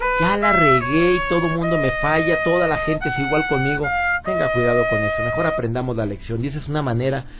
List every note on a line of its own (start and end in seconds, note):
0.00 0.40 B4
0.41 0.80 E5
0.80 1.61 C#5
1.61 3.00 D#5
3.00 3.80 F#5
3.82 4.22 F5
4.24 5.63 D#5